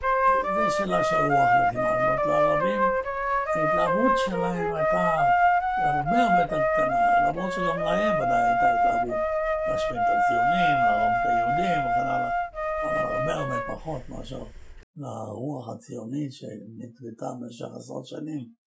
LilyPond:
\new Staff \with { instrumentName = "flute" } { \time 4/4 \tempo 4 = 139 c''4 d''4 dis''4 f''4 | dis''4 d''4 c''4 cis''4 | dis''4 c''4 ais'8 gis'8 dis''4 | f''4 fis''4 f''4 dis''4 |
f''4 cis''4 dis''4 f''4~ | f''4 dis''2 f''4~ | f''1~ | f''4 dis''2 cis''4 | }